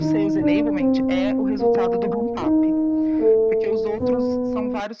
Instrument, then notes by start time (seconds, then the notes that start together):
tuba
0.00 D#4
0.41 D4
0.77 C4
1.59 A#3
2.41 D#4
3.19 A3
3.99 B3